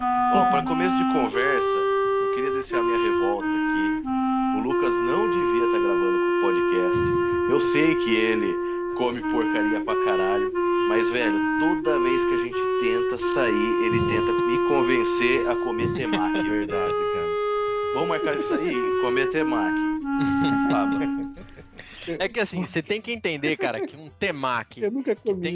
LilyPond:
\new Staff \with { instrumentName = "clarinet" } { \time 4/4 \tempo 4 = 90 b4 c'4 g'2 | f'4 dis'4 c'4 f'4~ | f'1~ | f'4.~ f'16 dis'4 fis'4 f'16~ |
f'8. dis'4 f'4 fis'4 f'16~ | f'1 | dis'4 gis'2. | fis'4 dis'4 cis'2 | }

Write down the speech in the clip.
Ó, para começo de conversa, eu queria deixar a minha revolta aqui. O Lucas não devia estar gravando com o podcast. Eu sei que ele come porcaria pra caralho. Mas, velho, toda vez que a gente tenta sair, ele tenta me convencer a comer temaki. Verdade, cara. Vamos marcar isso aí? Comer temaki. Fala. É que assim, você tem que entender, cara, que um temaki Eu nunca comi tem,